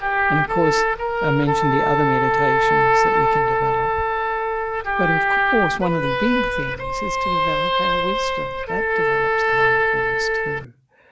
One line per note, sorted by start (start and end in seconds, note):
0.00 0.48 G4
0.48 0.96 A4
0.98 1.46 A#4
1.46 4.84 A4
4.84 5.80 G4
5.80 6.77 B4
6.78 8.67 C5
8.67 10.61 A4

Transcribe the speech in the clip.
And of course, I mentioned the other meditations that we can develop. But of course, one of the big things is to develop our wisdom. That develops kindfulness too